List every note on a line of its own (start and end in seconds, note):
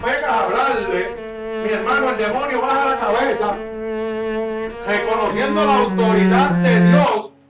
0.00 1.16 A#3
1.16 2.34 A3
2.34 3.52 A#3
3.53 4.70 A3
4.70 5.29 A#3
5.30 5.87 G#3
5.87 6.45 F#3
6.48 7.05 F3